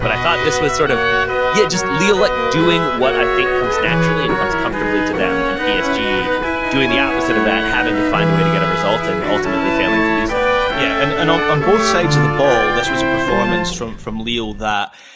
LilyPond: <<
  \new Staff \with { instrumentName = "oboe" } { \time 4/4 \tempo 4 = 140 dis''4. e''8 fis''4 dis''4 | cis''4 dis''4 e''4 fis''8 e''8 | dis''4 cis''2 b'4 | fis''2. gis''4~ |
gis''4 fis''4. e''4.~ | e''2 a''2 | g''2 fis''4 e''4 | d''4 g''2 a''4 | }
  \new Staff \with { instrumentName = "oboe" } { \time 4/4 b'2 cis''4 b'4 | ais'4 b'2 cis''4~ | cis''8 b'4. ais'4 gis'4 | cis''4 b'2. |
cis''2 b'2~ | b'2 a'8 b'8 cis''4 | d''4 e''4~ e''16 d'16 d''8 cis''4 | a'4 d''4 c''2 | }
  \new Staff \with { instrumentName = "cello" } { \time 4/4 fis'1~ | fis'2 gis'4 fis'4~ | fis'8 gis'16 a'16 gis'4 fis'8 e'8 dis'4 | cis'4 dis'8 e'8 fis'8 dis'8 e'4~ |
e'2 dis'4 gis'4~ | gis'4. fis'8 e'2 | b'4 a'2~ a'8 g'8 | f'2 e'4 f'4 | }
  \new Staff \with { instrumentName = "double bass" } { \time 4/4 b,4 b4 ais4 b4 | fis4 b8 ais8 gis4 ais4 | b4 e4 fis4 gis4 | ais4 b8 cis'8 dis'8 b8 e'8 dis'8 |
cis'8 b8 a4 b4 e4~ | e4 e'8 d'8 cis'4 a4 | b4 cis'4 d'4 a4 | d4 b4 c'4 g8 f8 | }
>>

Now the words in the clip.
But I thought this was sort of, yeah, just Lille like doing what I think comes naturally and comes comfortably to them and PSG doing the opposite of that, having to find a way to get a result and ultimately failing to do so. Yeah, and, and on, on both sides of the ball, this was a performance from, from Lille that